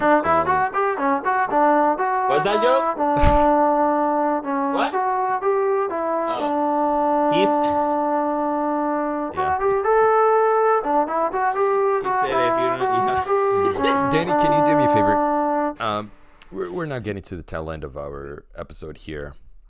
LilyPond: \new Staff \with { instrumentName = "trombone" } { \time 4/4 \tempo 4 = 122 d'8 e'8 fis'8 g'8 cis'8 fis'8 d'4 | fis'4 e'4 d'2~ | d'4 cis'4 fis'4 g'4 | e'4 d'2.~ |
d'2. fis'8 g'8 | a'2 d'8 e'8 fis'8 g'8~ | g'8 fis'8 e'4 fis'4 g'4 | cis'4 d'2. | }